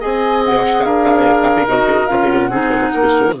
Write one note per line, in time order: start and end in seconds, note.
0.00 0.84 C4
0.00 1.67 G#4
0.00 0.83 D#5
0.00 0.43 G#5
0.45 0.83 F#5
0.83 1.67 D4
0.83 2.50 A#4
0.83 1.67 F5
1.67 2.08 D#4
1.67 2.08 F#4
1.67 2.06 D#5
2.06 2.49 C#4
2.06 2.49 F4
2.06 2.27 F5
2.27 3.31 F#5
2.49 2.90 C4
2.49 3.32 D#4
2.49 2.91 G#4
2.93 3.32 A#3
2.93 3.32 A#4